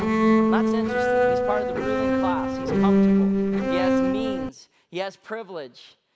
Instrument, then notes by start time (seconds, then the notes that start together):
double bass
0.00 A3
0.87 B3
1.79 C4
2.71 G3
3.59 C4